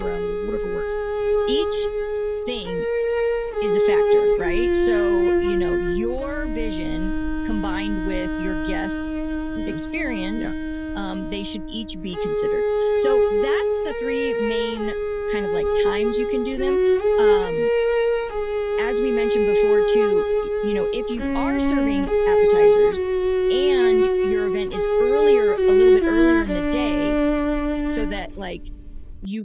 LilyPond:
\new Staff \with { instrumentName = "viola" } { \time 4/4 \tempo 4 = 68 gis'2. ais'4 | gis'4 f'2 dis'4~ | dis'1~ | dis'4.~ dis'16 gis'2 ais'16~ |
ais'8. gis'2 fis'8 gis'8 ais'16~ | ais'8. gis'2.~ gis'16 | cis'4 gis'4 fis'2 | gis'4 fis'8 e'8 d'2 | }